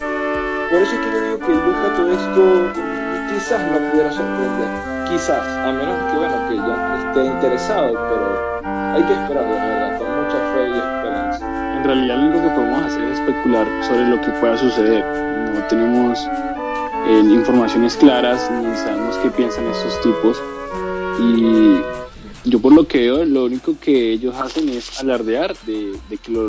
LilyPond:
<<
  \new Staff \with { instrumentName = "flute" } { \time 4/4 \tempo 4 = 87 d''4 e''4 fis''4 e''4~ | e''4 fis''4 b'4 e''4~ | e''8 g''4 f''2 d''8~ | d''8 g''4 f''4 d''4 e''8 |
f''8 g''4 fis''4 a''4. | g''8 fis''2 e''8 fis''4 | a''4 gis''4 fis''4 e''4 | dis''4 cis''2 dis''4 | }
  \new Staff \with { instrumentName = "oboe" } { \time 4/4 a'2 d''4 b'4 | a'2 g'2~ | g'4. f'4 a'4 f'8~ | f'8 ais'4 a'4 g'4.~ |
g'8 a'2.~ a'8~ | a'1 | d''8 cis''8 b'8 a'16 gis'16 a'4 gis'8 ais'8 | b'2 ais'4 b'4 | }
  \new Staff \with { instrumentName = "clarinet" } { \time 4/4 fis'4 e'4 d'2 | cis'4 d'2 c'4~ | c'2.~ c'8 ais8~ | ais8 d'4 c'4 d'4 c'8 |
d'8 e'4 d'2 e'8~ | e'8 d'2.~ d'8~ | d'8 cis'8 d'8 e'8 cis'8 dis'8 e'8 fis'8 | gis'2 fis'2 | }
  \new Staff \with { instrumentName = "bassoon" } { \time 4/4 d'4 cis'4 b8 a8 g4 | a4 d4 g4 c'4~ | c'8 ais4 a4 f4 ais8~ | ais8 g4 a4 b4 c'8~ |
c'8 cis'4 d'2 cis'8~ | cis'8 d'4 d4 d'4 cis'8 | b8 a8 b8 cis'8 a8 b8 cis'4 | gis8 fis8 e8 cis8 fis4 b,4 | }
>>